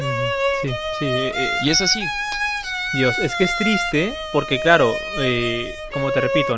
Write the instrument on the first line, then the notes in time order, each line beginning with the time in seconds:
violin
0.00 C#5
0.67 D#5
1.33 F5
1.67 F#5
2.00 G#5
2.63 F#5
3.28 F5
3.93 D#5
5.91 C#5